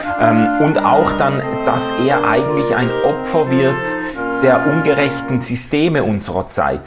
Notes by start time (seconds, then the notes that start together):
0.00 D4 F4 F5
0.06 D4
0.72 G3 A#4 D#5
1.39 A3 C4 C5
2.08 A#3 D4 D5
2.41 F4 A#4
2.77 D#3 G4 C5
3.11 C4
3.45 F3 F4 A4
3.80 D#4
4.12 A#2 C#4 F4 A#4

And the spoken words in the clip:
ähm, und auch dann, dass er eigentlich ein Opfer wird der ungerechten Systeme unserer Zeit.